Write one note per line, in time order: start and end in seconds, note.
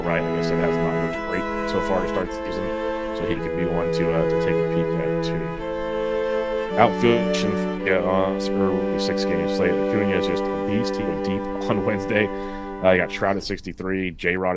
0.00 1.13 E3
0.00 1.13 B3
0.00 1.13 G#4
0.00 2.22 E5
1.13 2.25 G#3
1.13 6.69 E4
1.13 2.24 B4
2.25 3.36 A3
2.25 3.36 A4
2.25 3.37 C5
3.36 5.56 E3
3.36 5.58 G#4
3.36 5.59 B4
5.56 6.67 A3
5.56 7.80 A4
5.56 6.69 C5
6.69 7.81 F#3
6.69 13.37 D4
6.69 7.78 D5
7.78 13.37 G3
7.78 13.37 G4
7.78 13.34 B4